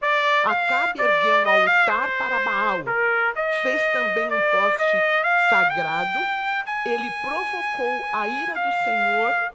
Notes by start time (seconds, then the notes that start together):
0.01 D5
0.47 F5
0.98 D5
1.45 D#5
1.67 F5
1.89 C5
2.86 A#4
3.35 D#5
4.29 D5
4.78 D#5
5.23 F5
5.70 G5
6.65 G#5
8.55 F5